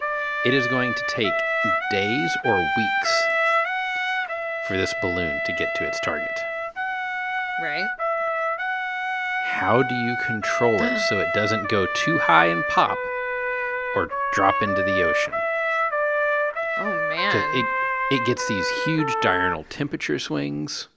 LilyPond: \new Staff \with { instrumentName = "trumpet" } { \time 4/4 \tempo 4 = 98 d''2 e''4 fis''4 | g''4 e''4 fis''4 e''4~ | e''2. fis''4~ | fis''4 e''4 fis''2~ |
fis''4 e''2 d''4~ | d''4 b'2 cis''4 | d''4 e''4 d''4 e''8 d''8 | c''2 b'4 a'4 | }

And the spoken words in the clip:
It is going to take days or weeks for this balloon to get to its target. Right. How do you control it so it doesn't go too high and pop or drop into the ocean? Oh, man. It, it gets these huge diurnal temperature swings.